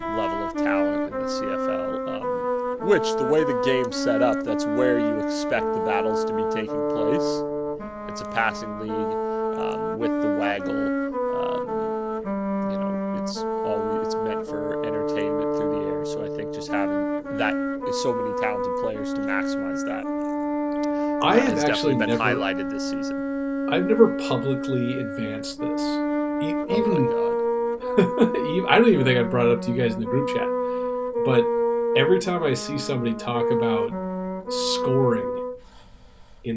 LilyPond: \new Staff \with { instrumentName = "bassoon" } { \time 4/4 \tempo 4 = 54 e'8 d'8 c'4 b8 a8 b8 cis'8 | d'4 a4 d4 gis4 | a4 d'8 cis'8 b8 a8 g4 | a4 d2 d'8 cis'8 |
b4 cis'4 d'2 | cis'2. d'4 | ais4 b4 fis4 b4 | ais4 gis4 ais8 fis8 b4 | }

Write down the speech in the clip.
level of talent in the CFL. Um, which the way the game's set up, that's where you expect the battles to be taking place. It's a passing league um, with the waggle. Um, you know, it's always it's meant for entertainment through the air. So I think just having that so many talented players to maximize that. I uh, have actually been never, highlighted this season. I've never publicly advanced this. E- even, oh my god! I don't even think I've brought it up to you guys in the group chat. But every time I see somebody talk about scoring in